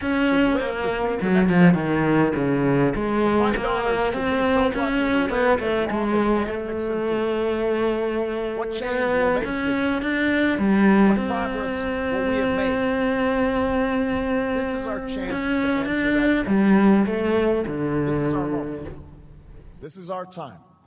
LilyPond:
\new Staff \with { instrumentName = "cello" } { \time 4/4 \tempo 4 = 102 cis'4 ais4 fis8 f8 dis4 | cis4 gis4 ais4 c'4 | cis'4 b8 a8 gis4 a4~ | a2. b4 |
cis'4 d'4 g4 c'4~ | c'1~ | c'2 cis'4 d'4 | g4 a4 d2 | }